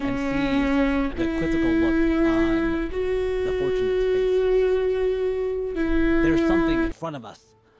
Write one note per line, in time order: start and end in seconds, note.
0.00 1.11 C#4
1.17 2.90 E4
2.91 5.75 F#4
5.75 6.90 E4